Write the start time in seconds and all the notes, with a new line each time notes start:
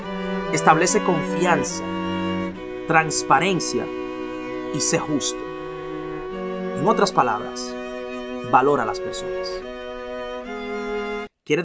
0.00 F#3 G4 B4 D5
0.45 E3
0.86 F#3 C#4 C#5
1.27 D4 B4
1.68 F#2 E4 A#4 C#5
2.53 B2 D#4 F#4 B4
5.46 D#3
6.30 F#3 A#3 C#5
7.12 B3 D#5
8.77 F#3 A#3 C#5
9.61 B3 D#5
10.44 G#3 G#4 F5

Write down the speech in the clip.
establece confianza, transparencia y sé justo. En otras palabras, valora a las personas. ¿Quieres